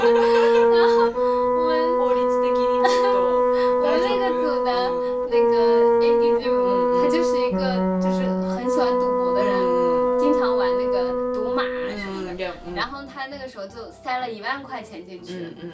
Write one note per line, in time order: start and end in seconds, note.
0.00 1.11 A#3
1.12 5.28 B3
5.29 6.40 A#3
6.41 7.50 B3
7.50 8.61 F#3
8.61 11.94 B3